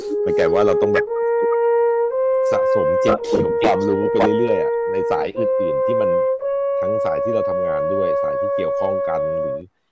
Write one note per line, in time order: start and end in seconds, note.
0.00 1.07 G#4
1.07 2.10 A#4
2.10 3.18 C5
3.18 5.32 A#4
5.34 6.39 C5
6.39 9.61 C#5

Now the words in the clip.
มันกลายว่าเราต้องแบบสะสมเก็บเกี่ยวความรู้ไปเรื่อยๆอะในสายอื่น ๆ ที่มันทั้งสายที่เราทำงานด้วย สายที่เกี่ยวข้องกันหรือ